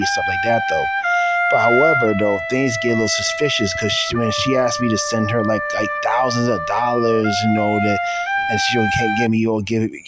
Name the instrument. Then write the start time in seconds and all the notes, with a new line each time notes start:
trumpet
0.00 G5
1.03 F5
2.06 E5
4.14 D5
7.23 F5
8.26 G5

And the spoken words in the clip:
and stuff like that though. However, though things get a little suspicious because when she asked me to send her like like thousands of dollars, you know that and she can't give me or give